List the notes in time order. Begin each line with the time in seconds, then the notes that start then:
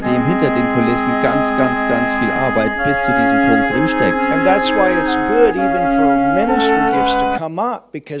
0.00 G#3 C4 G#4 D#5
2.75 C#4 F5
3.69 C4 D#4 G#5
4.14 C#4
4.62 D#4
5.06 F#5
5.55 C#4 F5
6.46 A3 A4 F#5
6.91 G#3 B4